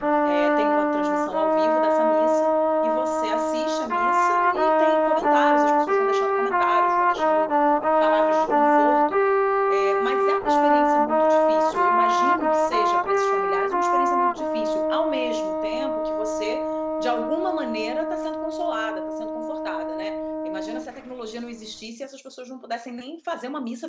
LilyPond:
\new Staff \with { instrumentName = "trombone" } { \time 4/4 \tempo 4 = 92 d'2 dis'2~ | dis'2 f'4 dis'4 | d'4 g'4 f'4 dis'8 d'8 | dis'4 d'4 g'2 |
d'4 dis'4 f'4 dis'8 f'8 | g'4 f'4 dis'2~ | dis'1~ | dis'1 | }